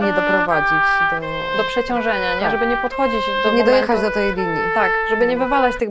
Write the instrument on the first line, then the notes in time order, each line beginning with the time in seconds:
oboe
0.00 D4
0.49 G4
1.21 C5
1.94 B4
2.42 G4
2.90 C5
3.88 B4
4.36 A4
5.35 B4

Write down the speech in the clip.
I nie doprowadzić do... do przeciążenia, nie? Tak. Żeby nie podchodzić do nie momentu... dojechać do tej linii. Tak, żeby nie No. wywalać tych